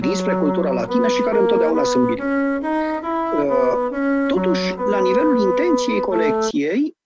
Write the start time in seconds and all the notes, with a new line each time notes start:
0.01 F#3
0.87 B3
1.30 A#3
1.73 B3
2.17 C#4
2.62 D#4
3.02 E4
3.48 B3
3.91 C#4
4.35 F#3
4.76 B3
6.10 A3